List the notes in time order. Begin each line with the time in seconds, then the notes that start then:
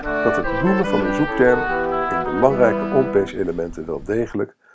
0.00 D3 A3 F#4 D5
0.42 E3 E4 G4 C5
0.62 F#3 A4
0.81 G3 D4 B4
1.03 G4
1.26 C#3 E4 A4
1.45 D#3 B3 F#4
1.66 E3 G4
1.90 E4
2.05 B2 F#4
2.24 D#4
2.38 A3
2.48 E3 G3 B3 E4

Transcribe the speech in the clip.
dat het noemen van een zoekterm in belangrijke on-page elementen wel degelijk